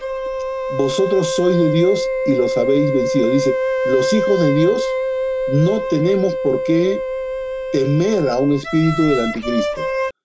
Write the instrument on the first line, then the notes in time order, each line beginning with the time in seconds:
violin
0.00 C5
8.64 E5
9.42 D5
9.75 C5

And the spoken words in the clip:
Vosotros sois de Dios y los habéis vencido. Dice, los hijos de Dios no tenemos por qué temer a un espíritu del anticristo.